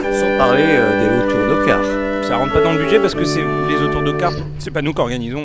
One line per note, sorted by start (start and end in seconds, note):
0.00 2.49 G3
0.00 2.48 D4
0.00 2.48 B4
0.00 1.26 G5
1.26 1.88 D5
1.88 3.13 E5
2.48 3.11 A3
2.48 3.11 C#4
2.48 2.80 A4
2.81 3.12 G4
3.12 4.37 D3
3.12 4.37 A3
3.12 4.39 F#4
3.12 4.39 D5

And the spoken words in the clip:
Sans parler euh, des autours d'Ocar. Ça rentre pas dans le budget parce que c'est les autours de cartes, c'est pas nous qui organisons.